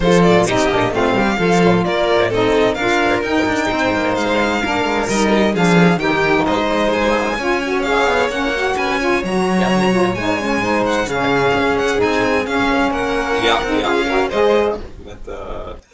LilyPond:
<<
  \new Staff \with { instrumentName = "violin" } { \time 4/4 \tempo 4 = 130 c''8 d''8 dis''4 f''2 | d''4 dis''4 f''4 g''4~ | g''4 f''2 dis''4 | f''4 g''4 dis''4 gis''4~ |
gis''4 f''4 fis''4 gis''4 | ais''2 gis''4. fis''8 | f''4. fis''8 gis''4 f''4 | fis''2 f''4 dis''4 | }
  \new Staff \with { instrumentName = "violin" } { \time 4/4 a'4 g'4 f'8 g'8 a'4 | ais'4 a'4 ais'2 | c''2 ais'2 | gis'4 g'4 c''2 |
cis''2. b'8 cis''8~ | cis''2. c''4 | gis'1 | ais'2 gis'8 ais'8 c''4 | }
  \new Staff \with { instrumentName = "saxophone" } { \time 4/4 f'4 dis'8 d'8 c'4 f'4~ | f'4 dis'4 f'4 dis'4~ | dis'2 d'4 dis'4 | d'4 dis'2. |
f'8 fis'8 gis'4 cis'8 fis'4 f'8 | fis'4. f'8 dis'8 cis'8 dis'4 | cis'2 dis'4 cis'4~ | cis'4. dis'8 f'8 fis'8 gis'4 | }
  \new Staff \with { instrumentName = "cello" } { \time 4/4 f4 c'8 ais8 a8 g8 f4 | ais4 c'4 d'4 dis'8 d'8 | c'8 ais8 gis4 ais8 gis8 g4 | f4 dis4 gis2 |
cis'4. b8 ais4 cis'4 | fis2 gis2 | cis4 cis'4 c'4 cis'4 | ais4. c'8 cis'4 gis4 | }
>>